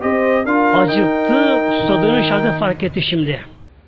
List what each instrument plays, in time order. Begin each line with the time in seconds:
0.00 tuba C4, trombone G4, horn C5, trumpet D#5
0.44 tuba D4, trombone F4, horn A#4, trumpet F5
0.87 trombone D#4, tuba D#4, trumpet G5
1.79 tuba D#3